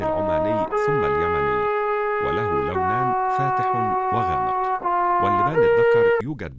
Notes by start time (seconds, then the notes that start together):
0.00 D#4
0.71 G#4
2.74 F#4
4.82 F4
5.53 A#4